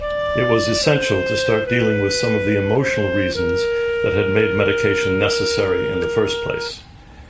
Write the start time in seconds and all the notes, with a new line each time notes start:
0.00 D5
0.83 C5
1.66 B4
2.79 C5
3.34 A#4